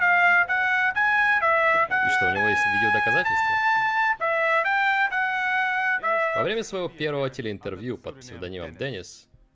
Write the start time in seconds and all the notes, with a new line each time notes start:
0.00 F5
0.48 F#5
0.94 G#5
1.41 E5
1.90 F#5
2.34 G#5
3.24 A5
4.20 E5
4.64 G5
5.10 F#5
6.02 E5